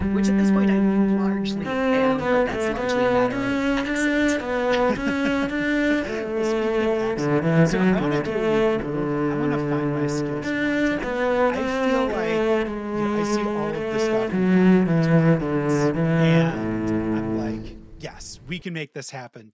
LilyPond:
\new Staff \with { instrumentName = "cello" } { \time 4/4 \tempo 4 = 109 g2. c'4 | b8 a8 b4 cis'4 d'4 | b4 cis'4 d'4 a4~ | a4 d8 e8 fis8 d8 a4 |
d2. d'4 | b4 c'4 a4 gis4~ | gis4 a4 fis4 e4 | d4 e4 a,2 | }